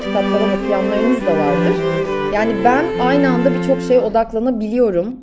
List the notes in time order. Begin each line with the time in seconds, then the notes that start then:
0.00 G3 B3 G4 D5
0.57 A3 C4
0.63 C5
0.93 F#4
1.20 G3 D4 G4 B4
1.47 F3
1.75 E3 G3 C5
2.04 D3 B4
2.34 C3 C4 E4 A4
2.93 F3 F4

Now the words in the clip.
kitap falan okuyanlarınız da vardır. Yani ben aynı anda birçok şeye odaklanabiliyorum.